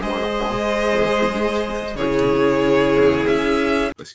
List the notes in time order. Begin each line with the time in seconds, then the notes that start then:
0.00 G#3 G#4 C5 D#5
1.95 C#3 E4 G#4 C#5
3.26 C#4 E5